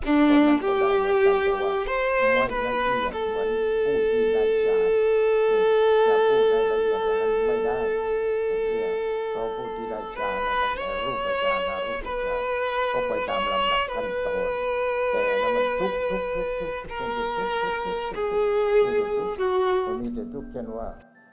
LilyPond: \new Staff \with { instrumentName = "violin" } { \time 4/4 \tempo 4 = 96 d'4 g'2 c''4 | b'4 a'2.~ | a'1~ | a'1~ |
a'16 b'4 cis''2 b'8.~ | b'4~ b'16 cis''4 b'4.~ b'16~ | b'2. ais'4~ | ais'4 gis'2 fis'4 | }